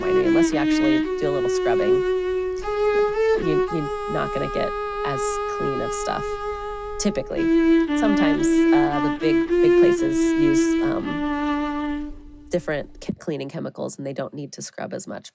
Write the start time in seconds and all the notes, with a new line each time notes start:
0.00 F#4
0.24 E4
0.53 D#4
1.04 F#4
2.62 G#4
3.14 A4
3.41 F#4
3.67 G#4
7.36 E4
7.87 D4
8.38 E4
8.92 D4
9.21 E4
9.49 F4
9.97 E4
11.04 D4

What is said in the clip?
winery. Unless you actually do a little scrubbing, Yeah. you you're not going to get as clean of stuff. Typically, sometimes uh, the big big places use um, different c- cleaning chemicals, and they don't need to scrub as much.